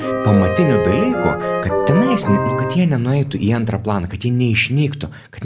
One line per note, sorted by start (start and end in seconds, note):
0.00 0.29 C4
0.00 0.55 G4
0.00 1.12 C5
0.00 1.10 D#5
0.29 0.56 A#3
0.55 0.85 G#3
0.55 1.65 G#4
0.85 1.12 G3
1.12 1.68 F3
1.12 1.40 D5
1.12 1.39 F5
1.40 1.66 C5
1.40 1.68 D#5
1.66 2.24 G3
1.66 1.93 D4
1.66 2.21 B4
1.66 2.24 D5
1.93 2.05 D#4
2.05 2.19 F4
2.24 2.79 C3
2.24 2.80 D#4
2.24 2.79 G4
2.24 2.79 C5